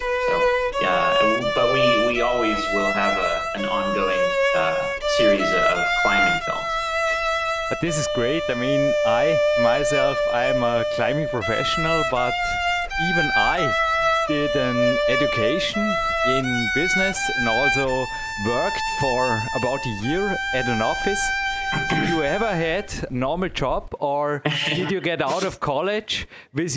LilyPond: \new Staff \with { instrumentName = "violin" } { \time 4/4 \tempo 4 = 84 b'4 cis''4 d''4 e''4~ | e''4 cis''2 d''8 e''8 | f''4 e''2 d''4~ | d''1 |
e''4 f''4 g''4 e''4 | d''2 e''4 fis''4 | g''4 a''2. | g''1 | }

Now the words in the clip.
So yeah, but we we always will have a an ongoing uh, series of climbing films. But this is great. I mean, I myself, I'm a climbing professional, but even I did an education in business and also worked for about a year at an office. Did you ever had a normal job or did you get out of college with